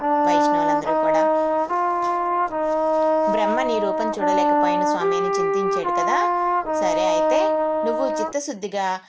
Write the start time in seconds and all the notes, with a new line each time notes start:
0.00 D4
0.85 D#4
1.69 F4
2.50 D#4
4.17 D4
5.00 G4
5.83 F4
6.65 D#4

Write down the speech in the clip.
వైష్ణవులందరూ కూడా. బ్రహ్మ నీ రూపం చూడలేకపోయిన స్వామి అని చింతించాడు కదా? సరే అయితే నువ్వు చిత్తశుద్ధిగా